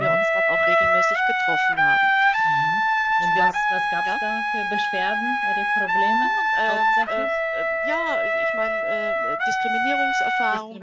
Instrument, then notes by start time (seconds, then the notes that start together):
trumpet
0.00 E5
1.15 F#5
1.76 G5
2.33 A5
3.53 G#5
5.87 A5
7.06 E5
9.40 F#5